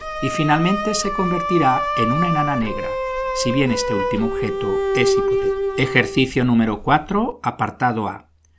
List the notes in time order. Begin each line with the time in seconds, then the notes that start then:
0.00 D#5
1.03 D5
2.65 C5
3.66 B4
4.18 G4